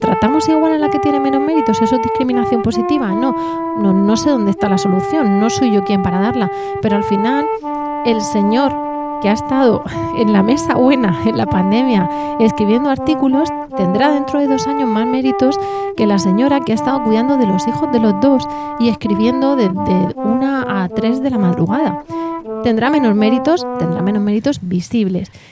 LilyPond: \new Staff \with { instrumentName = "saxophone" } { \time 4/4 \tempo 4 = 79 a'4 g'4 a'4 g'8 f'8 | e'2 g'2~ | g'4 a'4 d'2~ | d'4 e'2 d'4~ |
d'4 c'8 d'8 c'4 a'4 | g'4 e'4 d'2~ | d'4 e'4 d'8 c'8 b8 a8 | b8 d'8 e'8 a8 d'8 c'8 b4 | }